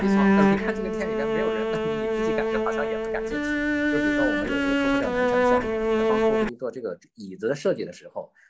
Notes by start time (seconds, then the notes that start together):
0.00 G3
0.58 A3
3.31 D4
4.47 C#4
5.03 B3
5.62 A3